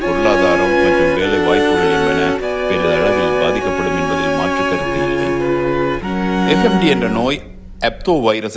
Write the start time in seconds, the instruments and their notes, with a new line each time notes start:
0.00 cello C#4, viola F4, violin C#5 G#5
0.63 violin B4
1.18 cello D4, viola F#4, violin A4 F#5
1.79 cello C#4
2.39 cello B3, violin D5 G#5
3.60 cello C#4, violin C#5
4.78 cello C#3, viola F4
5.40 violin B4
6.01 cello F#3, viola C#4, violin A#4 F#5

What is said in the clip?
பொருளாதாரம் மற்றும் வேலை வாய்ப்புகள் என்பன பெரிதளவில் பாதிக்கப்படும் என்பதில் மாற்று கருத்து இல்லை. எஃப்எம்டி என்ற நோய் அப்தோ வைரஸ்